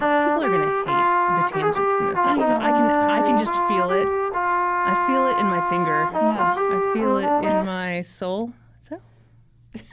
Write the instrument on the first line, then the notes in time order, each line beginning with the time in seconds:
trombone
0.00 D4
0.42 G4
0.86 F4
1.52 G4
1.62 G#4
1.74 G4
2.15 F4
2.39 D#4
2.62 D4
3.45 F4
3.88 G4
4.33 F4
6.13 D#4
6.37 F4
6.56 G4
7.00 C4
7.21 D4
7.43 D#4